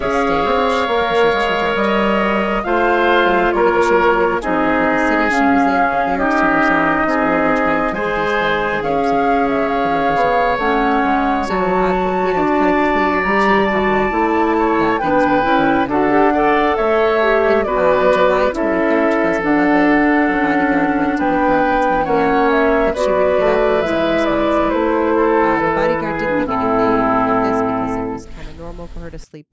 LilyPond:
<<
  \new Staff \with { instrumentName = "flute" } { \time 4/4 \tempo 4 = 68 f''2 dis''4 f''4 | cis''4 dis''4 f''4 dis''4~ | dis''4 gis''4 f''8. e''16 f''4 | fis''4 a''2 ais''8 a''8~ |
a''4 g''4 fis''4 e''4 | d''4 e''4 fis''2 | g''4 fis''8 e''8 d''4 e''8 d''8 | c''4 b'4 a'2 | }
  \new Staff \with { instrumentName = "oboe" } { \time 4/4 cis''2. c''4 | ais'4 gis'2 g'4 | gis'4 c''4 cis''2~ | cis''2 d''2~ |
d''8 cis''8 b'4 a'8 d''8 cis''4 | b'4 a'2. | b'4 cis''4 b'2~ | b'8 a'4 gis'8 e'2 | }
  \new Staff \with { instrumentName = "clarinet" } { \time 4/4 gis'4 ais'2 f'4~ | f'4 dis'4 cis'4 dis'4~ | dis'4 gis'2. | cis'4 fis'2 g'8 fis'8 |
e'4 d'8 e'8 fis'16 g'16 a'4 g'8 | fis'4 e'4 d'2~ | d'4 cis'4 fis'4 e'4~ | e'4.~ e'16 d'16 c'2 | }
  \new Staff \with { instrumentName = "bassoon" } { \time 4/4 cis'8 c'8 ais8 gis8 g4 a4 | ais4 c'4 cis'2 | c'4 gis4 cis'4. b8 | a8 gis8 fis4 d'4 g4 |
a4 b8 cis'8 d'4 a4 | b4 cis'4 d'4 cis'4 | b4 ais4 b8 a8 gis4 | a4 e4 a,2 | }
>>